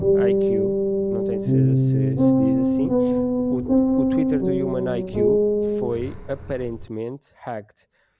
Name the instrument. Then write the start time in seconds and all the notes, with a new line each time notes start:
tuba
0.00 G3
1.45 C3
2.17 C4
2.89 B3
3.68 C4
4.40 F#3
5.13 G#3